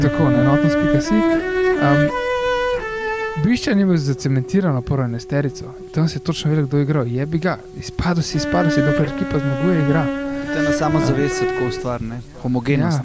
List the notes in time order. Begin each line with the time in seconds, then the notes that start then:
0.00 D4
1.04 E4
1.40 F#4
1.74 D4
2.09 B4
2.80 A4
3.48 F#4
8.34 D4
9.06 C#4
10.45 D4
10.81 E4
11.14 F#4